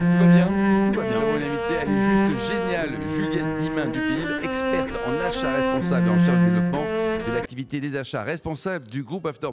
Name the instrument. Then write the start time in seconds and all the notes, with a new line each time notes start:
cello
0.00 F3
0.47 G3
0.95 A3
1.40 A#3
1.86 G3
2.31 A#3
2.80 D#3
3.93 D#4
4.22 D4
4.41 C4
4.89 A#3
5.34 C4
5.80 F3
6.75 A3
7.20 A#3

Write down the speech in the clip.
Tout va bien? Tout va bien. Nous avons une invitée, elle est juste géniale, Juliette Guimain-Dupil, experte en achat responsable et en charge de développement de l'activité des achats, responsable du groupe After.